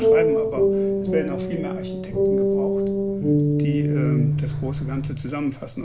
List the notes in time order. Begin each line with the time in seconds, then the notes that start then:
0.00 A3
0.55 G3
1.05 F#3
2.14 G3
3.21 D3